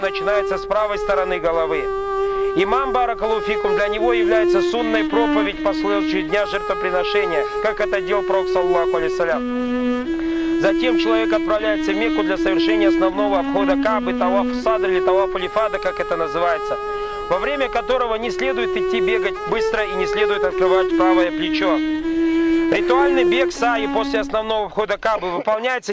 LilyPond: \new Staff \with { instrumentName = "viola" } { \time 4/4 \tempo 4 = 79 g'4 gis'4 g'2~ | g'16 gis'4 f'4 dis'8 d'8 dis'8.~ | dis'16 gis'2 fis'4.~ fis'16~ | fis'16 b4 e'2 dis'8.~ |
dis'16 e'4 cis'4 b4 fis'8.~ | fis'16 gis'2.~ gis'8. | fis'4. gis'16 a'16 gis'4 fis'8 e'8 | dis'4 e'4 f'4 cis'4 | }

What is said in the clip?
начинается с правой стороны головы. Имам Баракалуфикум для него является сунной проповедь по дня жертвоприношения, как это делал Пророк, саллаху алейсалям. Затем человек отправляется в Мекку для совершения основного обхода Кабы, Таваф Садр или Таваф Алифада, как это называется, во время которого не следует идти бегать быстро и не следует открывать правое плечо. Ритуальный бег Саи после основного входа Кабы выполняется